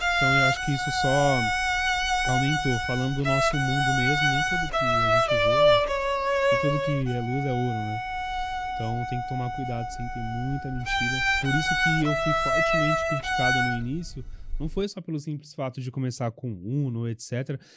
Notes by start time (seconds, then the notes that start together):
0.00 F5
0.56 F#5
3.24 E5
3.53 F#5
4.72 E5
5.28 D5
5.87 C#5
7.05 F#5
10.85 G5
11.44 F#5
12.05 E5
13.22 F#5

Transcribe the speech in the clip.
Então eu acho que isso só aumentou. Falando do nosso mundo mesmo, nem tudo que a gente vê é. Nem tudo que é luz é ouro, né? Então tem que tomar cuidado, sim, tem muita mentira. Por isso que eu fui fortemente criticado no início. Não foi só pelo simples fato de começar com Uno, etc.,